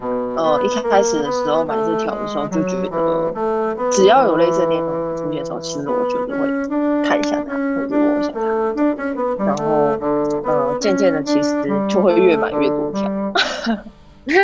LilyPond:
\new Staff \with { instrumentName = "bassoon" } { \time 4/4 \tempo 4 = 144 b,4 b4 ais4 b4 | a4 gis4 fis4 e4 | a4 b4 e2~ | e2 b4 cis'4 |
d'2 cis'4 d'4 | a4 d'8 cis'8 b8 g8 a4 | d4 b4 cis'4 d'4 | g4 a4 d4 g4 | }